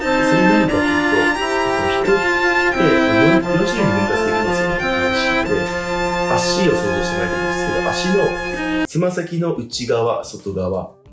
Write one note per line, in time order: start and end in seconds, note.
0.00 0.69 C4
0.00 0.68 D#4
0.00 0.67 C5
0.00 0.68 A5
0.67 1.37 D4
0.67 1.35 F4
0.67 1.35 D5
0.67 2.04 A#5
1.35 2.07 E4
1.35 2.03 G4
1.35 8.85 C5
2.04 2.73 F4
2.04 2.75 F4
2.04 2.71 A5
2.71 3.41 C4
2.71 3.41 E4
2.71 3.39 G5
3.41 3.75 F3
3.41 5.11 F4
3.41 4.78 A5
3.75 4.10 G3
4.11 4.45 A3
4.46 4.80 F3
4.78 5.46 C4
4.78 5.44 G5
5.12 5.46 E4
5.44 8.85 F3
5.44 8.53 F4
5.44 6.81 A5
6.84 8.85 G#5
8.55 8.85 D#4